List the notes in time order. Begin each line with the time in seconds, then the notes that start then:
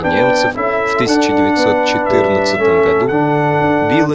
0.00 B3 D4 B4 G5
0.54 C#4 E4 A4 E5
1.05 D4 F#5
1.55 B3 B4
2.05 G3 E5
2.57 A3 C#4 A4
3.07 D3 D4 F#5
3.60 D4